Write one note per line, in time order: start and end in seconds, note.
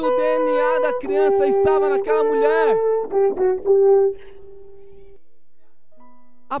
0.00 1.03 B4
1.04 2.06 G4
2.06 3.09 A4
3.10 3.36 G4
3.36 3.62 F#4
3.65 4.16 G4